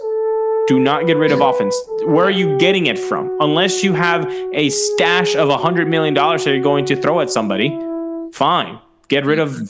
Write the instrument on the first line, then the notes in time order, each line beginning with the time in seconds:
horn
0.00 A4
0.91 B4
1.87 A4
2.32 G4
2.77 F#4
4.64 G#4
5.56 F#4
7.41 E4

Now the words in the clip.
Do not get rid of offense. Where are you getting it from? Unless you have a stash of $100 million that you're going to throw at somebody, fine. Get rid of mm-hmm.